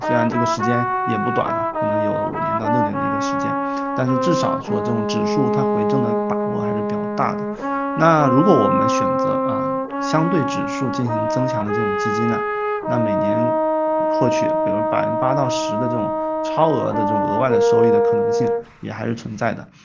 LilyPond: \new Staff \with { instrumentName = "trombone" } { \time 4/4 \tempo 4 = 103 dis'8 e'8 fis'4. e'8 dis'4 | e'8 d'8 cis'2 c'4 | gis1~ | gis4 cis'4 c'2~ |
c'4 cis'2 dis'4 | gis'2 dis'2~ | dis'1~ | dis'4 d'4 ais2 | }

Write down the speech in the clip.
虽然这个时间也不短了，可能有了五年到六年的一个时间，但是至少说这种指数它回正的把握还是比较大的。那如果我们选择啊相对指数进行增强的这种基金呢，那每年获取比如百分之八到十的这种超额的这种额外的收益的可能性。也还是存在的。